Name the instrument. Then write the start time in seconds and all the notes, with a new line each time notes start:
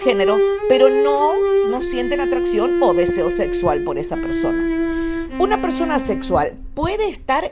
viola
0.00 G4
0.58 G#4
1.17 G4
1.78 F4
4.12 E4
5.29 C4